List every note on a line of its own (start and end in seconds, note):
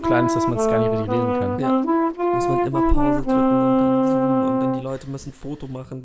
0.00 0.52 E4
0.52 1.06 A3
1.07 1.60 B3
1.60 1.84 C4
1.84 2.11 E4
2.14 2.68 F4
2.70 2.93 E4
2.93 3.20 D4
3.24 4.85 C4